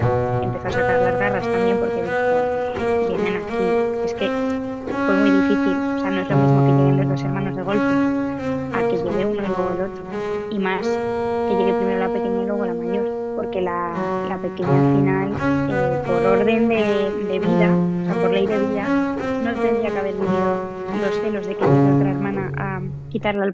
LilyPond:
\new Staff \with { instrumentName = "double bass" } { \time 4/4 \tempo 4 = 86 b,4 b4 ais4 b4 | ais8 gis8 ais4 c'4 cis'4~ | cis'4 cis2 cis'4 | c'8 ais8 gis8 fis4 gis4 ais8~ |
ais1 | fis4 cis4 cis'8 b8 ais4 | gis4 f4 ais8 c'8 cis'8 c'8 | ais8 gis8 fis4 gis4 cis4 | }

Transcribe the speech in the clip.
empezó a sacar las garras también porque dijo, eh, vienen aquí, porque es que fue muy difícil. O sea, no es lo mismo que lleguen los dos hermanos de golpe a que llegue uno y luego el otro. Y más que llegue primero la pequeña y luego la mayor, porque la, la pequeña al final, eh, por orden de, de vida, o sea, por ley de vida, no tendría que haber vivido los celos de que llegue otra hermana a quitarle el